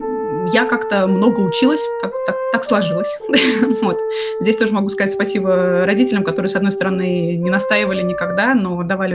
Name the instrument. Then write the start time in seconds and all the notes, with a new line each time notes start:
horn
0.00 A4
1.05 A#4
2.11 C5
2.66 D5
3.20 A4
4.78 G4
7.41 C5
7.94 D5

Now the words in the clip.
я как-то много училась, так, так, так сложилось, вот. Здесь тоже могу сказать спасибо родителям, которые, с одной стороны, не настаивали никогда, но давали